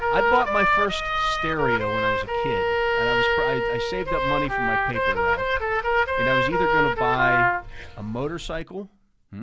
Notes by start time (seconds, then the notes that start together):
0.00 A#4
0.45 D5
0.88 D#5
1.58 A#4
1.79 C5
2.27 A#4
4.06 C5
4.48 G4
4.94 C5
5.15 A#4
5.37 C5
5.60 A4
5.83 A#4
6.07 C5
6.51 A#4
6.96 A4
7.17 F4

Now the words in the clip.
I bought my first stereo when I was a kid, and I was I, I saved up money for my paper route, and I was either going to buy a motorcycle